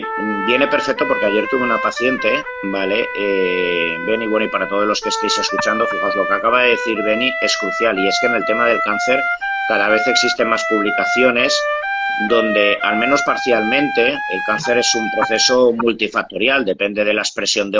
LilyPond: \new Staff \with { instrumentName = "trumpet" } { \time 4/4 \tempo 4 = 123 a'2 b'4 c''4 | d''8 c''8 b'2.~ | b'2~ b'16 a'4 d''8.~ | d''4~ d''16 b'4 e''4.~ e''16~ |
e''16 f''4 e''4 f''4 g''8.~ | g''16 f''4 e''4 f''4 d''8.~ | d''16 g''4 dis''4 f''4 g''8.~ | g''4 gis''4 g''2 | }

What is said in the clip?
viene perfecto porque ayer tuve una paciente, ¿vale? Eh, Beni, bueno, y para todos los que estéis escuchando, fijaos, lo que acaba de decir Beni es crucial y es que en el tema del cáncer cada vez existen más publicaciones donde, al menos parcialmente, el cáncer es un proceso multifactorial, depende de la expresión de